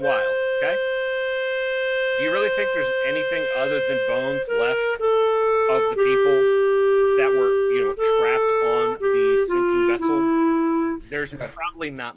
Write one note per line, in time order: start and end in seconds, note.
0.00 4.47 C5
4.47 4.97 A#4
4.99 5.95 A4
5.95 7.95 G4
7.96 8.96 A4
9.00 9.47 G4
9.47 9.97 F4
9.98 10.98 E4